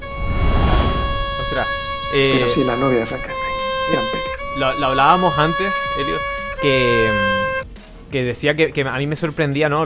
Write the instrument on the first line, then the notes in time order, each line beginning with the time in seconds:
oboe
0.00 C#5
3.27 C5
4.37 C#5
6.57 C5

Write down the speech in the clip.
Ostras. eh, Pero sí, La novia de Frankenstein. Gran peli. lo, lo hablábamos antes, Elio, que, que decía que, que a mí me sorprendía, ¿no?